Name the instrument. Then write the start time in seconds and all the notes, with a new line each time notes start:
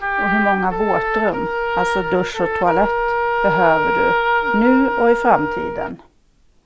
oboe
0.00 G4
0.70 A4
1.32 A#4
2.34 A4
2.65 A#4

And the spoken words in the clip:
Och hur många våtrum, alltså dusch och toalett, behöver du nu och i framtiden?